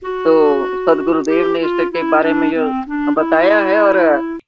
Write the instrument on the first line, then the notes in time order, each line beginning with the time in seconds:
clarinet
0.01 F#4
1.26 G4
1.60 F4
1.91 E4
2.21 D4
2.53 C4
2.86 D4
3.16 E4